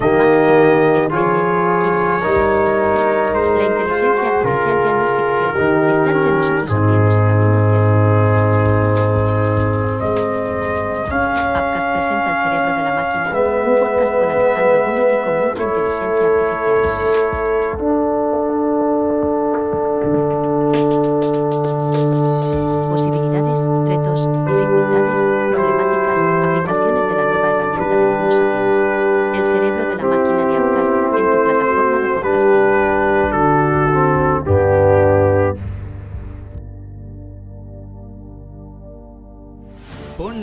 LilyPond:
<<
  \new Staff \with { instrumentName = "trumpet" } { \time 4/4 \tempo 4 = 54 dis''4 cis''2 c''4 | ais'2 gis'2~ | gis'4 dis''4 f''2 | e''2 cis''2 |
fis''1~ | fis''2 b'4 c''4 | d''4 b'2 g'4 | c''4 b'4 a'4 g'4 | }
  \new Staff \with { instrumentName = "horn" } { \time 4/4 g'4 gis'4 ais'4. gis'8~ | gis'4 g'4 dis'2~ | dis'4 gis'2. | b'2 a'2~ |
a'1~ | a'2 g'2 | a'4 g'2 e'4~ | e'8 fis'8 g'4 fis'4 d'4 | }
  \new Staff \with { instrumentName = "trombone" } { \time 4/4 ais4 f'4 dis'4. f'16 fis'16 | f'4 dis'8 cis'8 c'2~ | c'2 cis'2 | b2 e'2 |
d'1~ | d'2. e'4 | d'2. c'4~ | c'4 d'4. c'8 b4 | }
  \new Staff \with { instrumentName = "tuba" } { \time 4/4 dis4 f4 g4 gis4 | cis4 dis4 gis,2~ | gis,4 gis4 cis'2 | gis2 a2 |
d'2 d2~ | d2 g4 fis8 e8 | fis4 g2 c'8 b8 | a4 g4 d4 g,4 | }
>>